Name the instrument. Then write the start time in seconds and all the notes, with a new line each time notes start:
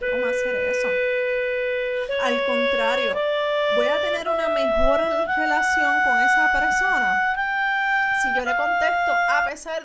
clarinet
0.01 B4
2.08 C#5
3.13 D5
4.24 E5
5.26 F#5
7.35 G5
8.44 F5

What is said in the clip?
toma hacer eso. Al contrario, voy a tener una mejor relación con esa persona si yo le contesto a pesar